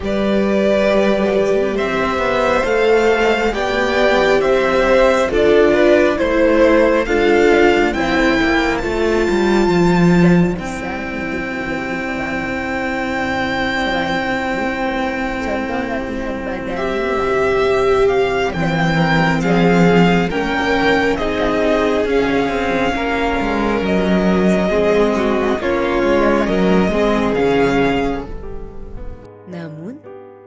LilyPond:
<<
  \new Staff \with { instrumentName = "violin" } { \time 4/4 \tempo 4 = 68 d''2 e''4 f''4 | g''4 e''4 d''4 c''4 | f''4 g''4 a''2 | g''1~ |
g''2. e''4~ | e''8 f''8 g''4 f''4 g''4 | dis''4 f''2 dis''4~ | dis''4 cis''4 dis''4 f''4 | }
  \new Staff \with { instrumentName = "violin" } { \time 4/4 b'2 c''2 | d''4 c''4 a'8 b'8 c''4 | a'4 c''2.~ | c''1~ |
c''1~ | c''4. ais'8 gis'4 ais'4 | gis'2 ais'2 | gis'8 fis'8 f'4 ais'8 gis'4. | }
  \new Staff \with { instrumentName = "viola" } { \time 4/4 g'2. a'4 | g'2 f'4 e'4 | f'4 e'4 f'2 | e'1~ |
e'2. g'4~ | g'4 c'2 cis'4 | dis'4 cis'2. | c'4 cis'4. c'8 cis'4 | }
  \new Staff \with { instrumentName = "cello" } { \time 4/4 g2 c'8 b8 a4 | b4 c'4 d'4 a4 | d'4 c'8 ais8 a8 g8 f4 | c'1~ |
c'1~ | c'4 e4 f4 ais4 | c'4 cis'8 c'8 ais8 gis8 fis4 | gis4 ais8 gis8 fis8 gis8 cis4 | }
>>